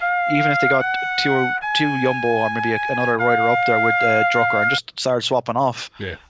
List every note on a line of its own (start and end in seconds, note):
0.00 0.79 F5
0.79 1.59 F#5
1.61 3.19 G#5
3.19 4.78 F5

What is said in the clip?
Even if they got two two Jumbo or maybe a, another rider up there with uh, Drucker and just started swapping off, Yeah.